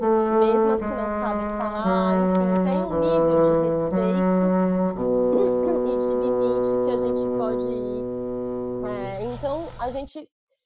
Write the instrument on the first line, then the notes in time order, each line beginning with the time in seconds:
bassoon
0.00 A3
0.80 G#3
1.83 F#3
2.88 E3
3.90 F#3
4.94 B2